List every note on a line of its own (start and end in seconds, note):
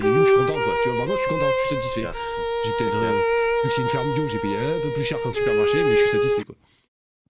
0.01 0.54 G4
0.54 1.06 A#4
1.06 2.12 C5
2.12 5.33 A#4
5.33 6.40 G#4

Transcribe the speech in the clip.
et légumes, je suis content quoi. Tu vois vraiment, je suis content, je suis satisfait. J'ai peut-être euh, vu que c'est une ferme bio, j'ai payé un peu plus cher qu'un supermarché, mais je suis satisfait quoi.